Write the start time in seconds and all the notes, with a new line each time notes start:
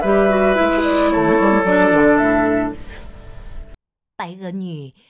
0.00 G3 G4 B4 E5
0.29 F#4
0.55 G#3 E4
0.83 D5
1.10 A3 A4 C#5
1.39 G3
1.64 F#3 D4 D5
1.93 D3
2.17 A2 E5